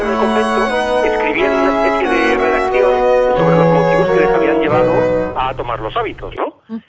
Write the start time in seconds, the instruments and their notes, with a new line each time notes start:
0.00 double bass A3, trombone E4, violin F#5
0.07 flute C#5
0.68 double bass B3, trombone D#4, flute B4
1.01 flute A4
1.36 double bass C#4, trombone E4, flute G#4, violin E5
2.02 double bass A#3, trombone C#4, flute F#4, violin F#5
2.37 violin E5
2.69 double bass B3, trombone B3, violin D#5
3.35 double bass E3, flute G#4, violin C#5
4.02 double bass F#3, trombone A#3, flute F#4
4.35 flute E4
4.68 double bass B2, trombone F#3, flute D#4, violin B4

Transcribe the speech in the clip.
en el convento escribían una especie de redacción sobre los motivos que les habían llevado a tomar los hábitos, ¿no?